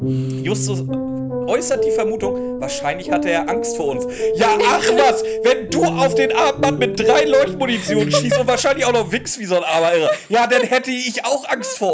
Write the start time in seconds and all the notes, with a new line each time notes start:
0.00 C3
0.88 C4
1.29 B3
1.75 A3
2.21 B3
2.60 C#4
3.07 D4
3.47 A#3
3.92 B3
4.18 A3
4.38 G#3
4.80 A3
5.68 E3
6.09 A3
6.57 D3
6.76 G3
7.00 A3
7.44 F#3
7.86 D3